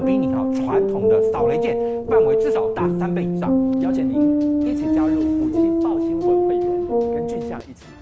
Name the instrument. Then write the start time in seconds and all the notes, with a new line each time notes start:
tuba
0.00 C4
0.71 G3
1.00 A3
1.37 A#3
2.07 A3
2.78 F3
3.45 C4
4.13 D4
4.81 D#4
5.54 E4
6.21 F4
6.89 A#3